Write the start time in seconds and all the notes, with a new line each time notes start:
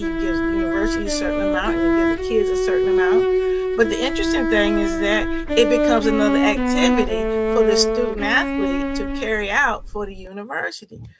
0.00 E4
1.05 D4
1.66 E4
2.17 F#4
3.82 E4
5.48 D4
6.01 C#4
6.56 B3
7.08 A3
8.18 C#4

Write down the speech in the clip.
You give university a certain amount and you give the kids a certain amount. But the interesting thing is that it becomes another activity for the student athlete to carry out for the university.